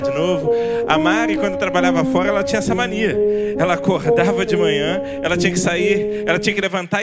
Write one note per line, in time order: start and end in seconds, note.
0.00 0.43 C#4
0.43 0.87 A#3
0.92 1.35 D#4
1.35 1.77 C#4
1.77 2.21 C4
2.22 2.66 C#4
2.66 3.10 F#3
3.10 3.55 G#3
3.55 3.99 C#4
4.04 4.46 A#3
4.46 4.86 G#3
4.86 5.30 C#4
5.35 5.54 F3
5.54 5.77 F#3
5.77 6.64 G#3